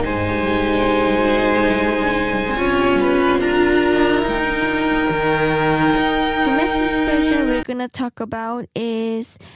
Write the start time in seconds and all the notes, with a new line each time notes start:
0.00 G#3 D#4 C5 G#5
2.55 C#4 F4 C#5
3.00 B4
3.40 D4 A#4 A#5
4.23 D#4 G5
5.09 D#3
5.96 D#4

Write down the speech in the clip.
울림이 생긴다면 그건 너 The next expression we're gonna talk about is